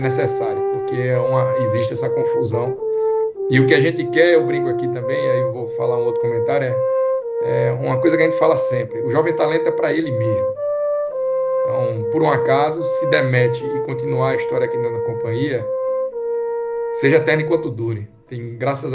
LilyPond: \new Staff \with { instrumentName = "horn" } { \time 4/4 \tempo 4 = 108 g'2 c''4. ais'8~ | ais'8 a'16 g'16 a'4 g'4 f'4~ | f'4 c''4 ais'2 | c''4 ais'4 c''2 |
ais'2 c''4 d''4 | c''4. ais'4. c''4 | ais'8 a'8 ais'2. | c''4 ais'2. | }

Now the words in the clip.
necessário, porque é uma, existe essa confusão. E o que a gente quer, eu brinco aqui também, aí eu vou falar um outro comentário, é, é uma coisa que a gente fala sempre: o jovem talento é para ele mesmo. Então, por um acaso, se demete e continuar a história aqui na companhia, seja eterno enquanto dure. Tem, graças